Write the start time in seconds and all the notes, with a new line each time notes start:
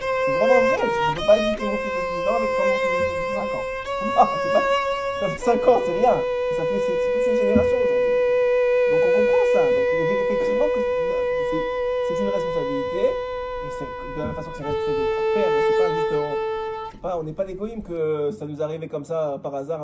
0.00 C5
0.77 A#4
1.17 D#5
1.58 C5
3.85 C#5
5.41 B4
14.60 A4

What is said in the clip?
C'est vraiment vrai. Je peux pas éduquer mon fils de 10 ans avec comme mon fils de 10 de 5 ans. Je peux pas. Pas, ça fait 5 ans, c'est rien. Ça fait, c'est, toute une génération aujourd'hui. Donc on comprend ça. Donc eff- effectivement c'est, une responsabilité. Et de la même façon que c'est une responsabilité d'être père. C'est pas juste, on, c'est pas, on n'est pas des goïms que ça nous arrivait comme ça par hasard.